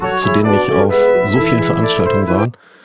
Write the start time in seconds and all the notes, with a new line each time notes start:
0.00 F#3 F#4 A4 C#5
0.24 E4 G#4
0.43 B3 D4 F#4 D5
0.67 A3 C#4
0.87 G#3 B3 B4 E5
1.12 F#3
1.33 E3 E4 A4
1.55 G#4
1.80 A3 A4 D5
2.02 C5
2.26 E4 B4
2.38 G5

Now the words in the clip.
zu denen ich auf so vielen Veranstaltungen war,